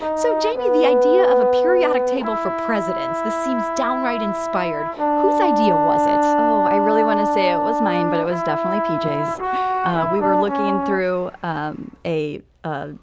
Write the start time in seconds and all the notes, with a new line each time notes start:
0.00 D#4
0.55 B3
2.23 E4
4.97 D4
8.28 E4
9.39 F#4
9.95 E4
10.19 D4
10.46 C#4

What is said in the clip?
So, Jamie, the idea of a periodic table for presidents, this seems downright insane inspired. Whose idea was it? Oh, I really want to say it was mine, but it was definitely PJ's. uh, we were looking through um, a,